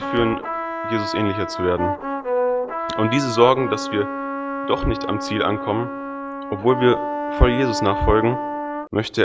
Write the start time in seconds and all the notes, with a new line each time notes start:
0.00 C#4
0.43 E4
1.76 D4
2.01 C#4
2.23 B3
2.69 E4
3.54 C#4
6.65 D4